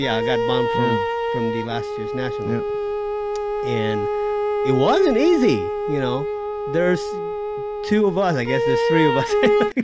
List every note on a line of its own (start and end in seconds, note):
0.00 1.67 A#4
1.67 8.44 G#4
8.45 9.28 A#4
9.28 9.71 G#4